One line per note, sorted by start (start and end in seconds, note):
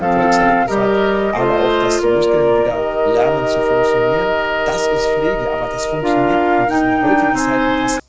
0.00 0.67 F3
0.00 0.67 C4
0.00 0.66 A4
0.00 0.67 F5
0.66 1.34 G3
0.66 1.34 G4
0.66 1.33 A#4
0.66 2.01 D#5
1.34 2.00 A3
1.34 2.69 F4
1.34 2.01 C5
2.00 2.67 A#3
2.00 7.35 A#4
2.00 2.69 D5
2.67 6.00 D#3
2.67 6.01 G4
2.67 6.02 D#5
6.01 6.68 D4
6.01 6.67 F4
6.01 6.69 F5
6.67 8.00 D#4
6.67 7.00 D#4
6.67 7.36 G5
7.00 7.33 D4
7.33 8.00 C4
7.33 8.00 C5
7.33 8.00 G#5